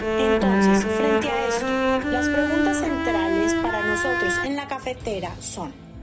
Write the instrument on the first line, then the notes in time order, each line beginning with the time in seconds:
cello
0.00 A3
0.41 G3
0.82 A3
1.23 A#3
1.61 C4
2.02 D4
2.87 E4
3.66 F4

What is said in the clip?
Entonces, frente a esto, las preguntas centrales para nosotros en la cafetera son,